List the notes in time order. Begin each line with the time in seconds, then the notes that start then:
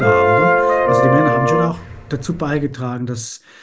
0.00 A3 F4 C5 F5
0.68 D#5
0.85 A#3 D5
1.29 A#4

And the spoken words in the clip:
da, oder? Also die Männer haben schon auch dazu beigetragen, dass